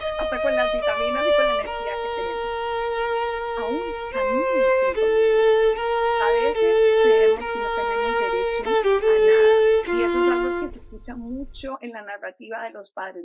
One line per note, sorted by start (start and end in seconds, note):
0.00 0.81 D#5
0.81 1.64 D5
1.66 4.12 A#4
4.12 4.94 C5
4.95 5.76 A4
5.76 6.55 A#4
6.55 7.37 A4
7.40 8.63 A#4
8.65 8.83 A4
8.83 9.01 G4
9.01 9.83 A4
9.86 10.68 F4